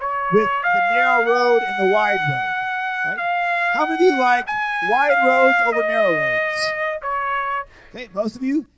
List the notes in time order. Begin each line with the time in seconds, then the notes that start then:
0.00 C#5
0.63 F5
1.26 F#5
3.17 F5
3.79 F#5
4.47 G#5
5.09 F5
5.72 D#5
7.02 C#5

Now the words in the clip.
with the narrow road and the wide road, right? How many of you like wide roads over narrow roads? Okay, most of you.